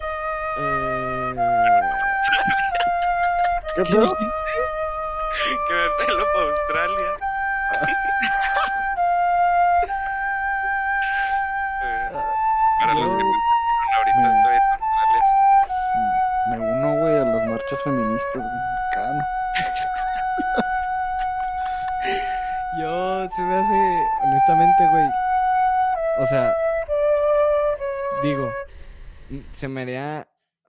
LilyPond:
\new Staff \with { instrumentName = "flute" } { \time 4/4 \tempo 4 = 67 dis''4. f''8 g''4 f''4 | dis''2 d''2 | g''2 f''4 g''4~ | g''4. a''4 ais''4 g''8~ |
g''8 a''8 g''8 fis''4 e''4 cis''8~ | cis''8 fis''2.~ fis''8~ | fis''2 a''4 g''4 | fis''4 e''4 d''4 cis''4 | }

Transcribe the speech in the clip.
Eh, ¿Qué ¿Qué pedo? dijiste? Que me pelo para Australia. Eh, Ah, Para yo- los que me entendieron, ahorita Me- estoy en Australia. Me uno, güey, a las marchas feministas, güey. Acá, ¿no? Yo se me hace, honestamente, güey. O sea, digo, mm, se me haría